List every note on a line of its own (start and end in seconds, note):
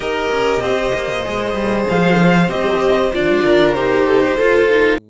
0.00 0.30 D#4
0.00 1.23 G4
0.00 0.62 A#4
0.00 1.85 D#5
0.30 0.61 C#4
0.61 0.92 C4
0.61 3.44 C5
0.94 1.25 A#3
1.24 1.54 G#3
1.24 2.49 G#4
1.54 1.85 G3
1.88 2.49 F3
1.88 2.50 F5
2.49 3.11 C4
2.49 3.11 G4
2.49 3.12 D#5
3.12 3.77 D4
3.12 3.74 F4
3.12 3.73 D5
3.44 4.06 A#4
3.73 4.39 D#4
3.73 4.37 G4
3.73 4.98 C5
4.06 4.22 A4
4.22 4.36 G4
4.36 4.69 F4
4.36 4.98 F4
4.36 4.98 A4
4.69 4.98 D#4